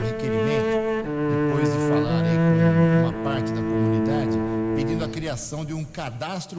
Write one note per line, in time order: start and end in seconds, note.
0.00 1.03 A3
1.03 2.06 D3
2.06 3.10 E3
3.12 5.19 A2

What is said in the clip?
requerimento, depois de falar aí com uma parte da comunidade, pedindo a criação de um cadastro